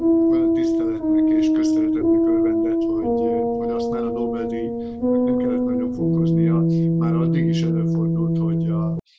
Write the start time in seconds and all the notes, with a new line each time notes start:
0.00 E4
0.99 D#4
2.02 E4
3.02 A#3
5.01 B3
5.97 E3